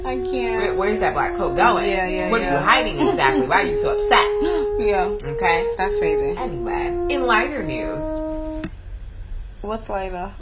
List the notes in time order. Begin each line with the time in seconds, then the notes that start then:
0.00 F#4
1.14 F4
2.04 D#4
2.34 C#4
2.62 D#4
2.91 F4
3.20 G4
3.49 G#4
5.23 A#4
5.77 G#4
6.39 F4
7.53 D#4